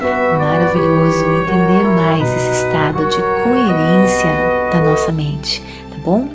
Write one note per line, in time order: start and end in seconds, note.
0.00 0.73 B3
0.00 0.74 F#4
0.00 1.46 B4
0.00 0.37 E5
0.39 0.75 D5
0.74 1.48 E3
0.74 1.47 G4
0.74 2.19 C#5
1.46 2.19 F#3
1.46 1.83 F#4
1.46 2.20 A#4
1.83 2.18 E4
2.18 2.92 B2
2.18 2.91 D#4
2.18 2.94 F#4
2.18 2.92 B4
2.92 3.65 F#3
2.92 5.10 F#4
2.92 3.66 A#4
2.92 3.67 C#5
3.66 4.78 B3
3.66 5.10 B4
3.66 5.10 D#5
4.78 5.10 A3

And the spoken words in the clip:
maravilhoso, entender mais esse estado de coerência da nossa mente, tá bom?